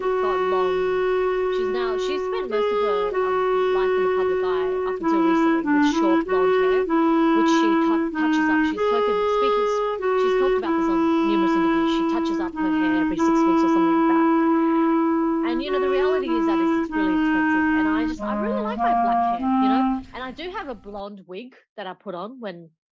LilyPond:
\new Staff \with { instrumentName = "clarinet" } { \time 4/4 \tempo 4 = 96 fis'1 | gis'4 fis'2. | e'4 d'8 e'8 fis'4 e'4~ | e'4 dis'4 gis'2 |
fis'4 e'2. | dis'4 e'2.~ | e'4 fis'4 e'4 dis'4~ | dis'4 gis4 ais4 c'4 | }